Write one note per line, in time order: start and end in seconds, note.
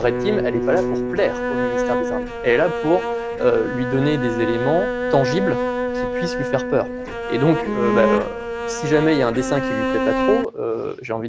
0.03 1.16 B2
1.16 2.27 B3
2.27 3.39 A#3
3.39 7.07 B3
7.10 7.65 A#3
7.65 8.21 G#3
8.21 9.34 A#3
9.36 10.45 C4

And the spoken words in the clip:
Red Team, elle n'est pas là pour plaire au ministère des Armées. Elle est là pour lui donner des éléments tangibles qui puissent lui faire peur. Et donc, bah, si jamais il y a un dessin qui lui plaît pas trop, euh, j'ai envie